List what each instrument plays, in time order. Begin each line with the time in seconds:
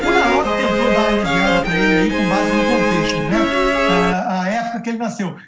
0.00 cello C#4, viola F4, violin G#4 F5
0.23 viola F#4, violin A#4
0.42 cello G#3, viola G#4, violin C5 D#5
1.22 cello C#4, violin C#5 F5
1.44 violin C5
1.64 cello D#4, viola D#4, violin G5
1.70 violin A#4
2.09 cello G#3, violin C5 G#5
3.30 cello C#4, viola E4, violin C#5 E5
3.51 viola F#4
3.73 viola G#4